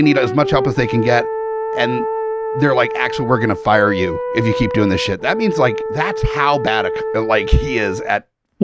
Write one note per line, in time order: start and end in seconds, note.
0.01 0.38 F#4
0.39 0.75 G4
0.75 3.70 A4
3.70 5.18 B4
5.19 8.14 A4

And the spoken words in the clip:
need as much help as they can get, and they're like, actually, we're gonna fire you if you keep doing this shit. That means like that's how bad a, like he is at